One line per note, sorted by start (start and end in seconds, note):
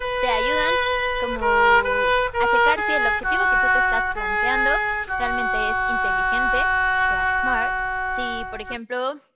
0.00 1.38 B4
1.40 1.83 A#4
1.83 2.29 B4
2.33 2.76 A#4
2.76 3.22 G#4
3.22 4.15 F#4
4.15 5.07 G#4
5.07 8.77 F#4